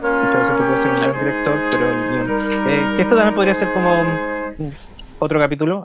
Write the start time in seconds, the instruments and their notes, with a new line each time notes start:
0.00 bassoon A#3, clarinet C#4, oboe F4, flute C#5
0.58 oboe G4
1.12 bassoon G#3, clarinet D#4, oboe G#4, flute C5
2.25 bassoon G3, oboe A#4, flute A#4
3.41 bassoon G#3, oboe G#4, flute C5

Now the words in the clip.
Muchas veces tú puedes ser un Claro. gran director, pero el guion. eh, que esto también podría ser como mm, otro capítulo.